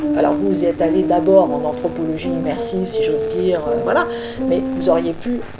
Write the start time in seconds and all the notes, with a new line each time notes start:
0.00 D4
0.79 D#4
1.45 B3
2.23 C4
2.56 A#3
2.91 A3
3.64 A#3
4.37 C4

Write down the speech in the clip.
Alors vous, vous êtes allé d'abord en anthropologie immersive, si j'ose dire, euh, voilà, mais vous auriez pu